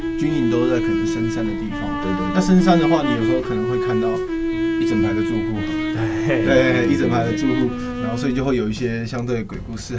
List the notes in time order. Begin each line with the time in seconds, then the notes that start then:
0.00 E4
1.70 D4
2.59 E4
3.01 D4
3.19 E4
3.44 F#4
4.27 E4
5.54 D#4
5.98 E4
7.24 D#4
7.66 B3